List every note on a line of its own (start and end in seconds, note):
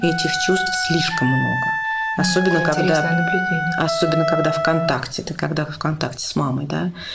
0.00 1.09 F#5
1.09 2.18 A5
2.18 2.73 G#5
2.73 3.83 F#5
3.84 4.94 E5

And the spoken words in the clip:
этих чувств слишком много. Особенно когда, наблюдение. особенно когда в контакте, ты когда в контакте с мамой, да,